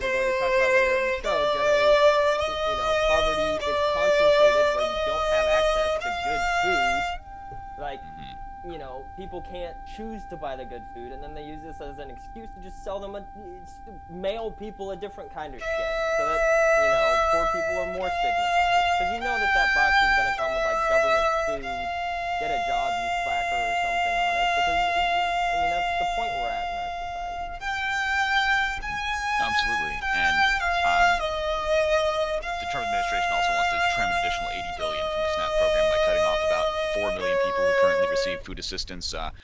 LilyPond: \new Staff \with { instrumentName = "violin" } { \time 4/4 \tempo 4 = 50 c''4 d''4 dis''4 d''4 | dis''4 f''4 g''2~ | g''1~ | g''4 e''2 f''4 |
g''4 e''4 f''2~ | f''2. g''4 | gis''4 g''8 f''8 dis''4 f''4~ | f''4 dis''2 cis''4 | }